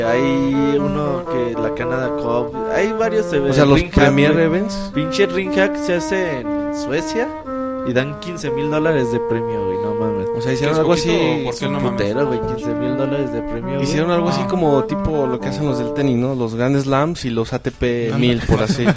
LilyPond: \new Staff \with { instrumentName = "bassoon" } { \time 4/4 \tempo 4 = 119 e4 a8 g8 f8 e8 d8 e8 | d4 a4 f4.~ f16 g16~ | g4.~ g16 c'4 d'4 dis'16~ | dis'8. d'4 dis'4 c'4 gis16~ |
gis8. ais2.~ ais16~ | ais2. g4 | a4 d'2 fis4 | g4 a8 g8 a8 g,8 d4 | }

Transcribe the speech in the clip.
Hay uno que la Canada Cup. Hay varios O eventos. sea, los Ring Premier. Events. Pinche Ring Hack se hace en Suecia. Y dan 15 mil dólares de premio, güey. No mames. O sea, ¿Qué hicieron algo poquito así... o por qué no mames? Putero, güey. 15 mil dólares de premio, güey. Hicieron algo así Ah. como tipo lo que hacen los del tenis, ¿no? Los Grand Slams y los ATP 1000, por así.